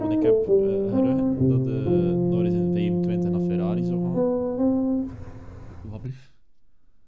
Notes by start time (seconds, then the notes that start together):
0.00 D#4
0.22 A3
0.47 G3
0.91 C4
1.39 C3
1.85 F3
4.14 B3
4.57 C4